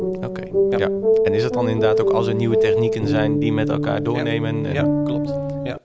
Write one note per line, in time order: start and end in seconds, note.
0.00 0.50 F#3
0.52 1.02 G3
1.02 1.50 A3
1.50 1.75 B3
1.76 2.01 A3
2.01 2.49 G3
2.49 2.99 A3
3.02 4.77 D3
4.78 5.25 D4
5.25 5.75 C#4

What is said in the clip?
Oké. Ja. Ja. En is het dan inderdaad ook als er nieuwe technieken zijn die met elkaar doornemen? en Ja.